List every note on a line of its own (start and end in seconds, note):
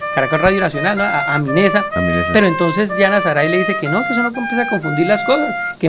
0.00 0.72 D5
0.73 0.96 D#5
0.96 1.44 F5
1.46 1.90 D5
1.90 2.38 D#5
2.38 2.86 C5
2.88 3.35 D5
3.35 3.83 D#5
3.84 4.32 F5
4.33 4.81 G5
4.82 5.76 F5